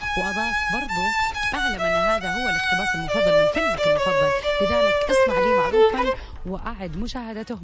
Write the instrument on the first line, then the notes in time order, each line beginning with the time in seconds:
violin
0.00 G#5
0.88 A5
1.34 G#5
1.54 F#5
1.78 E5
2.20 F#5
3.08 D5
3.54 E5
3.77 D5
3.97 C#5
4.43 D5
5.08 C5
5.28 B4
5.71 A4
5.97 B4
6.04 C5